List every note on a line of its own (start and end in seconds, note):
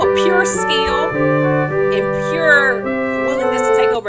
0.00 0.52 G3
0.00 0.56 G4
0.00 0.55 B4
0.00 2.84 D5
0.52 1.09 F#3
0.52 0.83 A4
0.52 1.13 A4
0.87 1.13 B4
1.11 1.68 D3
1.11 1.42 G4
1.11 1.69 C5
1.43 1.70 F#4
1.68 2.82 G3
1.68 3.39 G4
1.68 2.80 B4
2.80 3.39 C4
2.80 3.94 C5
2.80 3.37 E5
3.37 3.66 B3
3.37 3.95 A4
3.37 3.94 F#5
3.66 3.94 A3